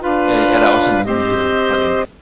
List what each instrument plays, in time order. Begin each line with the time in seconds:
0.00 bassoon D4, clarinet F4, oboe B4, flute F5
1.04 bassoon C4, clarinet G4, oboe C5, flute D#5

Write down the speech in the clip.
øh, at der også er muligheder for dem.